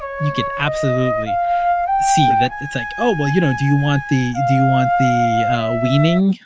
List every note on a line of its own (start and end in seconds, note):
0.00 0.62 C#5
0.63 1.25 D#5
1.25 1.86 F5
1.86 2.48 G5
2.49 4.33 G#5
4.33 5.57 F5
5.57 6.19 E5